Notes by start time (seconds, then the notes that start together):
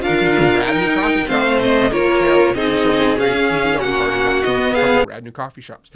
0.00 D4 F4 A#4 F5
0.63 D#4 G5
1.25 A3 C4 C5 F5
1.63 D#5
1.91 A#3 F4 A#4 C#5
2.54 C4 D#4 G#4 D#5
3.16 C#4 F5
3.79 A#3 F#4 F#5
4.42 B3 D#5
4.74 G#4 F5